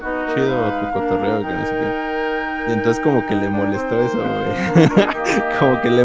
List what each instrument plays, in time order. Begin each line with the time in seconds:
0.00 bassoon B3, clarinet D#4, oboe F#4, flute D#5
0.25 bassoon A#3
0.45 bassoon G#3, oboe B4, flute F5
0.91 bassoon A#3, clarinet D4, oboe A#4
1.40 bassoon D#3, clarinet D#4, flute G5
3.26 bassoon D#4
3.51 bassoon D4
3.72 bassoon C4, oboe C5
3.96 bassoon A#3
4.19 bassoon G#3, flute F5
4.43 bassoon F3, clarinet D4
4.54 clarinet C4
4.65 bassoon A#3, clarinet D4
4.88 bassoon A#2, oboe A#4, flute D#5
5.00 oboe G#4
5.12 bassoon D#3, clarinet A#3, oboe G4